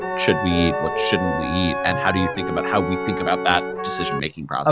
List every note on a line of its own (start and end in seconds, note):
0.00 0.47 F#3
0.00 1.88 F#4
0.00 0.48 C#5
0.00 0.48 A5
0.48 0.91 G#3
0.48 0.92 D5
0.48 0.71 G#5
0.72 1.42 A5
0.91 1.15 A3
0.91 2.09 C#5
1.20 1.41 B3
1.41 1.87 C#4
1.41 2.35 G#5
1.87 2.34 C#3
1.87 2.34 F4
2.13 2.35 B4
2.34 4.20 F#3
2.34 3.75 C#4
2.34 3.99 A4
2.34 3.76 F#5
3.76 4.20 F#4
3.76 4.20 C#5
4.01 4.20 G#4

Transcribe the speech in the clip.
should we eat? What shouldn't we eat? And how do you think about how we think about that decision making process?